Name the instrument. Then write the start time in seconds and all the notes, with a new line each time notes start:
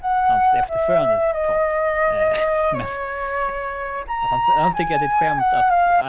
flute
0.00 F#5
0.68 E5
1.33 D#5
2.73 C#5
4.07 A#5
4.73 G#5
5.39 F#5
5.70 F5